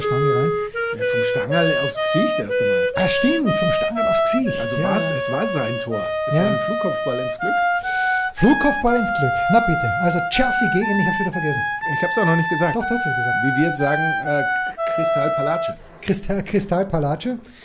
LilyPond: \new Staff \with { instrumentName = "clarinet" } { \time 4/4 \tempo 4 = 122 gis'4. ais'8 b'4 cis''4 | dis''4 b'4 cis''4 dis''4 | e''4 cis''2. | dis''2. f''4 |
fis''4 gis''4 f''2~ | f''4 fis''4 a''4 gis''4 | a''2 fis''2 | g''4 fis''4 e''2 | }